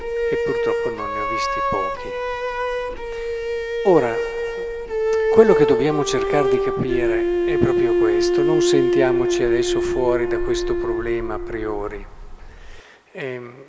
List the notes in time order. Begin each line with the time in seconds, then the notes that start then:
0.00 A#4
0.98 C#5
1.95 B4
2.96 A#4
4.88 A4
5.89 G4
6.87 F4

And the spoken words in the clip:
e purtroppo non ne ho visti pochi. Ora, quello che dobbiamo cercare di capire è proprio questo, non sentiamoci adesso fuori da questo problema a priori. Eh,